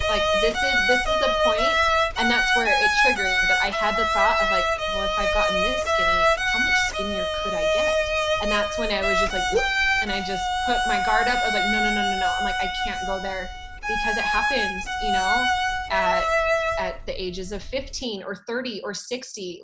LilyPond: \new Staff \with { instrumentName = "violin" } { \time 4/4 \tempo 4 = 113 dis''4 fis''4 dis''4 e''4 | fis''4 gis''4 fis''4 e''4~ | e''4 dis''2 e''4 | fis''4 dis''2.~ |
dis''4 e''8 fis''8 g''4 fis''4~ | fis''1~ | fis''2 gis''2 | fis''2 e''2 | }